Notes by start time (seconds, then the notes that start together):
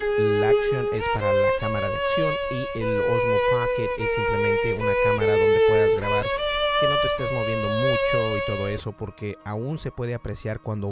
0.00 G#4
0.98 A#4
1.19 C5
1.60 C#5
2.80 B4
3.97 A#4
4.79 B4
5.19 A4
6.02 B4
6.22 C#5
6.38 D5
7.18 C#5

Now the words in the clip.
la Action es para la cámara de acción y el Osmo Pocket es simplemente una cámara donde puedas grabar que no te estés moviendo mucho y todo eso porque aún se puede apreciar cuando